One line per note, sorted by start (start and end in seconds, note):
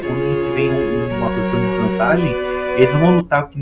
0.00 1.09 C#3
0.00 1.07 F4
0.00 1.10 G#4
0.00 2.16 C#5
1.10 2.16 F#3
1.10 3.21 F#4
1.10 2.16 A#4
2.16 3.21 B3
2.16 3.21 B4
2.16 3.21 D5